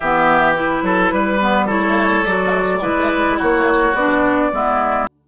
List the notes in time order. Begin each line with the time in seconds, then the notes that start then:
0.00 E3 B3 G4 E5
0.54 E4 B4
0.82 F#3 A4
1.11 G3 B4
1.40 B3
1.66 E4 A4 C#5
2.25 F#3 F#4 D5
2.81 G#3 E4 B4
3.38 A#3 F#4 C#5
3.94 B3 D4 D5
4.52 G#3 B3 E4